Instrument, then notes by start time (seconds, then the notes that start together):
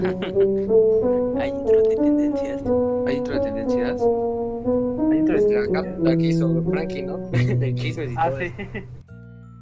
tuba
0.00 F#3
0.34 G3
0.68 A3
1.01 B3
1.33 C#4
1.65 A3
1.97 D4
2.30 C#4
2.65 B3
3.32 C#4
3.65 B3
3.98 A#3
4.64 B3
4.97 D#4
5.32 G#3
5.69 F#3
5.98 E3
6.65 F#3
7.32 B2